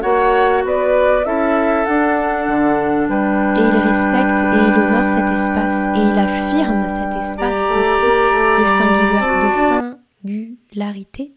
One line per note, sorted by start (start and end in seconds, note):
0.00 0.64 A#3
0.00 1.22 F#4
0.00 0.63 C#5
0.00 0.62 F#5
0.64 1.25 B3
0.64 1.26 B4
0.64 1.24 D5
1.24 1.86 C#4
1.24 1.85 E4
1.24 3.09 A4
1.24 1.85 E5
1.85 7.38 D4
1.85 2.48 D4
1.85 3.07 F#5
2.48 3.08 D3
3.08 7.67 G3
3.08 7.37 B4
3.08 7.37 G5
7.37 9.22 G4
7.37 9.80 D5
7.37 9.20 A#5
7.67 7.98 A3
7.99 8.30 A#3
8.30 8.61 A3
8.61 9.18 G3
9.18 9.49 C4
9.18 9.80 A5
9.24 9.80 F#4
9.54 9.80 D4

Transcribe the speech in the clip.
Et il respecte et il honore cet espace et il affirme cet espace aussi de, de singularité.